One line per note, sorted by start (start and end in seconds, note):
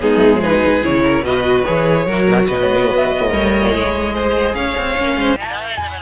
0.00 0.83 G#3
0.00 0.40 B3
0.00 0.38 D#4
0.00 0.42 G#4
0.38 0.81 D#4
0.38 1.00 G#4
0.38 0.83 B4
0.81 1.21 C#3
0.81 1.22 E4
0.81 1.24 C#5
1.04 1.23 A#4
1.21 1.63 B2
1.21 1.65 F#4
1.21 2.06 B4
1.21 1.64 D#5
1.64 2.06 E3
1.64 2.07 G#4
1.64 2.47 C#5
2.06 2.47 F#3
2.06 3.29 F#4
2.06 2.46 A#4
2.46 3.30 B3
2.46 3.28 B4
2.46 4.54 D#5
3.29 3.73 G3
3.29 3.68 A#4
3.29 4.14 C#5
3.68 4.54 G#3
3.68 4.93 G#4
4.14 4.55 C5
4.54 4.75 C#4
4.54 5.18 C#5
4.54 5.36 F5
4.77 4.97 C4
4.98 5.16 A#3
4.98 5.36 C#4
5.16 5.36 G#3
5.16 5.36 C5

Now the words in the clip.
no queda otra opción. Gracias amigos por todo su apoyo. Mereces, Andrés, muchas felicidades.